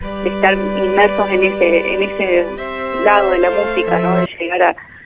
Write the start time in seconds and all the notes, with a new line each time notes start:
0.01 G3 G4 B4 D5
2.56 C4 C5 E5
3.40 A3 A4 F5
3.85 F3 E5